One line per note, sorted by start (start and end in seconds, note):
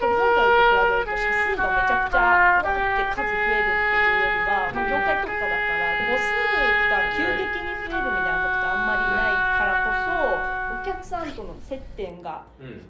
0.00 1.05 A#4
1.06 1.56 G#4
1.56 2.09 F#4
2.11 2.63 F4
2.63 3.16 G4
3.16 4.74 G#4
4.74 5.26 G4
5.26 7.89 G#4
7.90 11.06 F#4